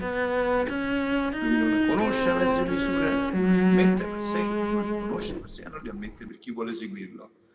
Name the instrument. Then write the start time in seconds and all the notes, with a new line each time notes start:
cello
0.00 B3
0.69 C#4
1.32 D#4
2.00 C4
2.66 C#4
3.33 F#3
3.97 G#3